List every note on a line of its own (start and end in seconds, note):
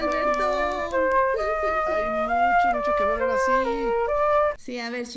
0.00 0.90 D5
0.91 1.36 C5
1.36 2.27 D#5
2.27 2.73 F5
2.73 3.18 D5
3.19 3.64 C5
3.64 4.07 A#4
4.07 4.53 D5